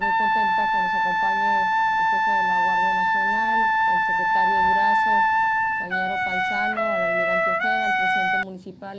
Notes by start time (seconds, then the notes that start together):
0.00 A5
5.90 F#5
6.75 E5
7.60 F#5